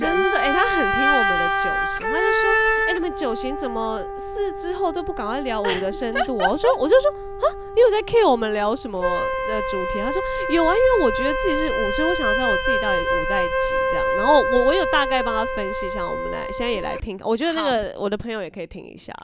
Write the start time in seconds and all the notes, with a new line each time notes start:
0.00 G4
2.02 A4
2.99 G4
9.00 C5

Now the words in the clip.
真的，哎、他很听我们的九型，他就说，哎、你们九型怎么四之后都不赶快聊五的深度啊？我说，我就说，啊，你有在 care 我们聊什么的主题？他说有啊，因为我觉得自己是五，所以我想要知道我自己到底五代几这样。然后我我有大概帮他分析一下，我们来现在也来听，我觉得那个我的朋友也可以听一下。